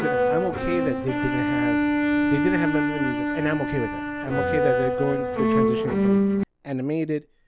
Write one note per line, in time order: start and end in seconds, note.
0.00 0.54 B3
0.56 1.07 C4
1.07 4.28 D4
4.29 5.36 B3
5.36 5.89 A3
5.90 6.43 G3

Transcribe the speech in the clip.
the thing: I'm okay that they didn't have, they didn't have none of the music, and I'm okay with that. I'm okay mm-hmm. that they're going, they're transitioning from animated